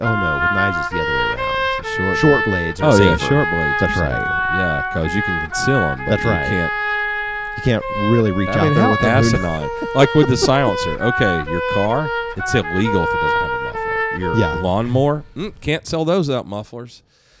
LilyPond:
\new Staff \with { instrumentName = "oboe" } { \time 4/4 \tempo 4 = 131 f'2 ais'4 c''4 | a'2 ais'4 gis'4~ | gis'4 fis'2 gis'4 | fis'4 gis'2.~ |
gis'4 c''4 cis''2~ | cis''4 ais'2 b'4 | fis'4 b'4 ais'4 fis'8 gis'8 | ais'2 a'4 ais'4 | }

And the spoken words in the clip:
Oh no, with knives it's the other way around. it's a short Short blades are Oh yeah, short blades. That's are right. safer. Yeah, because you can conceal them, but That's you right. can't. You can't really reach I out mean, there how with them. Who knows? asinine! like with the silencer. Okay, your car, it's illegal if it doesn't have a muffler. Your Yeah. lawnmower, mm, can't sell those without mufflers.